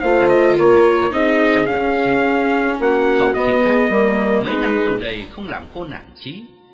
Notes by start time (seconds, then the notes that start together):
0.00 A3 F4 C5 F5
0.28 D#5
0.55 A#3 A#4 C#5
1.10 C4 D#4 G#4 D#5
1.66 C#4 F5
2.79 A#3 F#4 F#5
3.33 B3 D#5
3.63 G#4
3.89 G3 A#3 A#4
4.44 G#3 D#4 G#4 B4